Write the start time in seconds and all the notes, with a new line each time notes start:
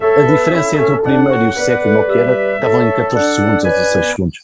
0.00 A3 A4 C#5 E5
0.26 B3 B4
0.51 C#4 E4 A4
0.76 A3 C#4
1.04 D4 F#5
1.29 C#4 F#4
1.56 B3 B4 D5
1.82 A3
2.06 G3 E5
2.59 A3 A4 C#5
3.13 D4 D5 F#5
3.63 C#4 B4 G#5
3.94 B3